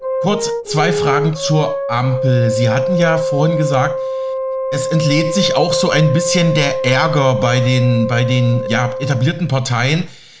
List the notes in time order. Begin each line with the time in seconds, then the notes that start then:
0.00 C5
0.30 A#4
0.65 G#4
1.32 C#5
2.01 C5